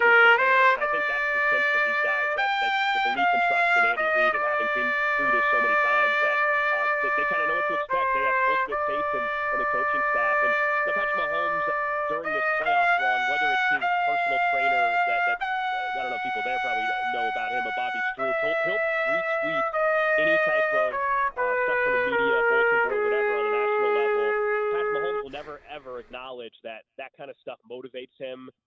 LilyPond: \new Staff \with { instrumentName = "trumpet" } { \time 4/4 \tempo 4 = 76 ais'8 c''8 d''2 g''4 | f''4 dis''8 d''2~ d''8~ | d''2 c''4 d''4~ | d''2.~ d''8 dis''8 |
f''8 fis''4 f''2 fis''8~ | fis''2. e''4~ | e''4 dis''4. cis''8 b'4 | ais'4 gis'2. | }